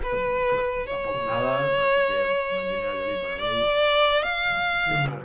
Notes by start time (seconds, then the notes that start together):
0.02 B4
0.86 C#5
3.38 D5
4.23 F5